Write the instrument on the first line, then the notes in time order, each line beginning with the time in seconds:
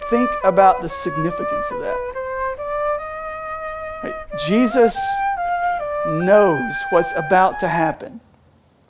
flute
0.00 D5
0.41 B4
0.88 C#5
1.29 D5
1.69 B4
2.14 C5
2.57 D5
2.98 D#5
4.30 D5
4.48 D#5
4.70 F5
4.94 G5
5.36 F5
5.79 D5
6.19 G5
7.49 G#5